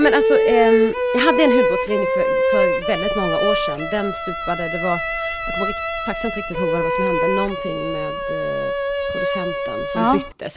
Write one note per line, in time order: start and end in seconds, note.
0.00 0.92 A4
0.92 1.86 B4
1.88 2.81 C5
2.81 3.75 D5
3.78 6.53 E5
6.53 7.47 B4
7.49 10.30 C#5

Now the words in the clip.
men alltså, eh, jag hade en hudvårdslinje för, för väldigt många år sedan. Den stupade, det var, jag kommer rikt, faktiskt inte riktigt ihåg vad det var som hände, någonting med eh, producenten som ja. byttes